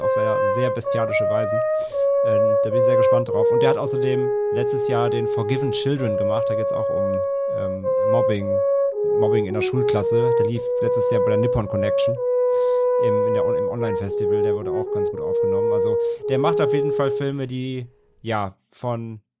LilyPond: \new Staff \with { instrumentName = "horn" } { \time 4/4 \tempo 4 = 111 c''4. cis''8 dis''4. cis''8~ | cis''4 c''4 ais'4 gis'4~ | gis'2. cis''4~ | cis''2~ cis''8 c''4 cis''8~ |
cis''8 gis'4 fis'8 gis'8 ais'4 b'8~ | b'4. cis''4 b'4.~ | b'4. ais'8 gis'4 fis'8 gis'8 | ais'2 gis'2 | }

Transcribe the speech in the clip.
auf sehr, sehr bestialische Weisen. Äh, da bin ich sehr gespannt drauf. Und der hat außerdem letztes Jahr den Forgiven Children gemacht. Da geht's auch um ähm, Mobbing, Mobbing in der Schulklasse. Der lief letztes Jahr bei der Nippon Connection im, in der, im Online-Festival. Der wurde auch ganz gut aufgenommen. Also der macht auf jeden Fall Filme, die ja von